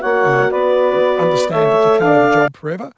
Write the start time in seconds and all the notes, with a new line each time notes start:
0.00 A#3 F#4 C#5 F#5
0.49 B3 B4 D5
1.50 A3 A4 C#5 E5
1.99 D4 D5 F5